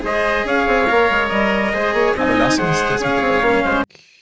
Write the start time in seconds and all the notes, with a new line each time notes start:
0.00 G#3 G#4 C5 D#5
0.44 C#4 C#5 F5
0.67 C4
0.89 A#3 A#4
1.10 G#3
1.28 G3 D#5
1.73 G#3 G#4 C5
1.93 A#3 C#5
2.15 C4 D#4 D#5 G#5
2.56 G#3 G#4 C5 F#5
2.99 C#4 C#5 F5
3.20 C4
3.41 A#3 C#4
3.64 G#3 C5